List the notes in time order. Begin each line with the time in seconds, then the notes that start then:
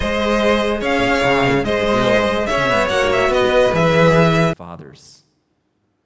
0.00 G#3 G#4 C5 D#5
0.80 C#4 C#5 F5
1.24 C#3
1.64 G#3 C5 D#5
2.46 C#4 C#5 E5
2.69 B3
2.88 A#3 F#4 F#5
3.12 E5
3.29 B3 B4 D#5
3.72 E3 G#4 E5